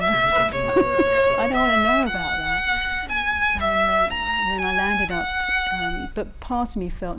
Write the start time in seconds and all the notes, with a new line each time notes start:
0.00 E5
0.51 C#5
1.53 E5
2.06 F#5
3.08 G#5
3.60 E5
4.10 A#5
4.58 G#5
5.09 F#5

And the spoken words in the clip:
know. I, I don't want to know about that. And, uh, and then I landed up, um, but part of me felt,